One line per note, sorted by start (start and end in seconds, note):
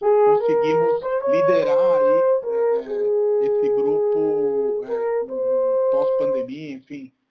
0.01 0.40 G#4
0.40 1.01 A#4
1.02 1.21 C5
1.21 1.61 C#5
1.61 2.42 C5
2.43 2.83 A#4
2.86 4.87 G#4
4.87 5.28 A#4
5.28 6.49 C5